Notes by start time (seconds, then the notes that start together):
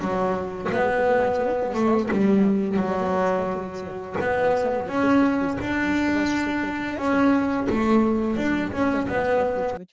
0.00 F#3
0.71 B3
1.74 A3
2.11 G3
2.76 F#3
4.20 B3
4.88 C#4
5.60 D4
6.98 C#4
7.69 A3
8.37 D4
8.72 C#4
9.08 B3